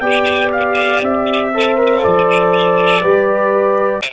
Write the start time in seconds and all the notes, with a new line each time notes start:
0.00 B3 G4 D5 G5
0.52 F5
1.01 C4 E5
1.53 A4 C5
1.77 A#4
2.00 F3 A4 D5
3.01 G3 G4 B4